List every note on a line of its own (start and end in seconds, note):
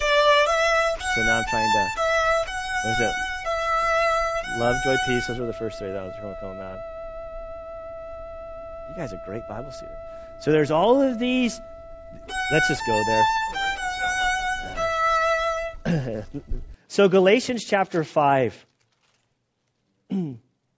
0.00 0.46 D5
0.46 0.95 E5
1.00 1.46 F#5
1.46 1.96 A5
1.96 2.45 E5
2.47 3.44 F#5
3.44 4.43 E5
4.43 5.39 F#5
5.39 12.28 E5
12.28 12.78 F#5
12.79 13.52 A5
13.54 13.76 G5
13.76 14.75 F#5
14.76 15.74 E5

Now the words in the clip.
So now I'm trying to, what is it? Love, joy, peace. Those are the first three that I was coming out. You guys are great Bible students. So there's all of these. Let's just go there. So Galatians chapter 5.